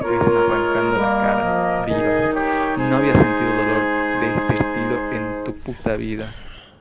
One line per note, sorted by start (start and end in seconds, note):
0.00 0.49 A#3
0.00 0.96 F4
0.00 1.87 A#4
0.00 0.92 C#5
0.52 0.94 G#3
0.94 1.41 G3
0.94 1.88 A#3
0.94 2.32 D#5
1.42 1.86 F3
1.86 2.77 D#3
1.86 5.58 D#4
1.86 2.34 G#4
2.32 2.77 G4
2.32 2.78 C#5
2.77 5.54 G#3
2.77 5.54 G#4
2.77 5.55 C5